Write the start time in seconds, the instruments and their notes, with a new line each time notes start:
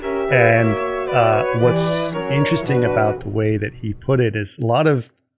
0.00 double bass C#4, horn G4, flute A#4, violin E5
0.29 double bass B3, flute B4
0.53 double bass A#3, horn F#4, flute C#5
1.06 double bass B3, flute B4, violin D5
1.33 violin C#5
1.58 double bass E3, horn G4, violin D5
1.89 horn E4
2.12 double bass F#3, horn C#4, flute A#4, violin C#5
2.40 horn D4
2.55 horn E4
2.64 double bass B2, horn D4, flute F#4, violin B4